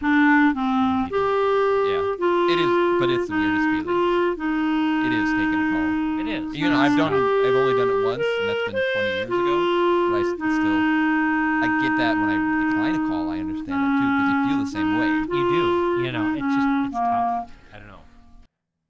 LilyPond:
\new Staff \with { instrumentName = "clarinet" } { \time 4/4 \tempo 4 = 110 d'4 c'4 g'2 | f'2 dis'4 f'4 | dis'1 | d'4 g'2 ais'4 |
c''4 f'2 dis'4~ | dis'1~ | dis'4 cis'2 dis'4 | f'4. dis'8 cis'4 ais4 | }